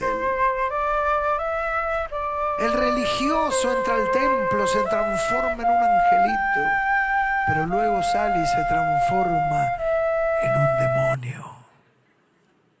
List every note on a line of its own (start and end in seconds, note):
0.01 0.70 C5
0.70 1.38 D5
1.38 2.08 E5
2.11 3.49 D5
3.49 4.85 C5
4.85 5.55 E5
5.61 6.26 F5
6.26 7.66 G5
7.69 9.78 F5
9.78 11.14 E5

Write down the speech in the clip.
él. El religioso entra al templo, se transforma en un angelito, pero luego sale y se transforma en un demonio